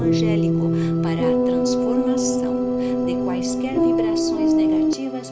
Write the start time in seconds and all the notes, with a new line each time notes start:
0.00 E3
1.18 B3
3.75 E4
4.34 D#4